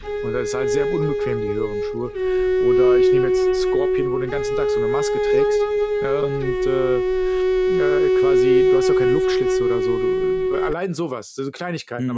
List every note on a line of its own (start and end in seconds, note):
0.02 2.14 G#4
2.14 4.28 F#4
4.28 6.42 G#4
6.42 10.70 F#4